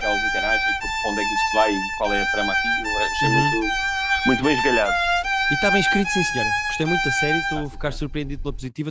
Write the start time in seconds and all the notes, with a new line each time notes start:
0.00 G5
0.80 A5
2.04 G5
2.84 A5
3.61 G5
4.43 A5
4.85 F5
5.23 G5
6.03 G#5
6.84 G5